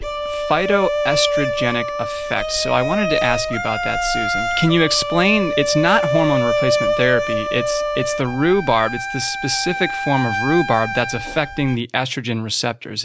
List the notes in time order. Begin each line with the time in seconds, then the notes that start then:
0.02 D5
2.36 D#5
3.53 F5
4.68 D5
8.25 G5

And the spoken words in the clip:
phytoestrogenic effect. So I wanted to ask you about that, Susan. Can you explain? It's not hormone replacement therapy. It's, it's the rhubarb. It's the specific form of rhubarb that's affecting the estrogen receptors.